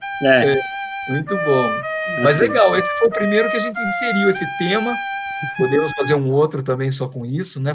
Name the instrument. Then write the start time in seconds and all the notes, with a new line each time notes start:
trumpet
0.01 G5
1.26 D5
1.82 D#5
2.47 D5
3.11 D#5
3.74 F5
4.34 G5
5.54 G#5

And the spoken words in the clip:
É. é. Muito bom. Mas assim. legal, esse foi o primeiro que a gente inseriu esse tema. Podemos fazer um outro também só com isso, né?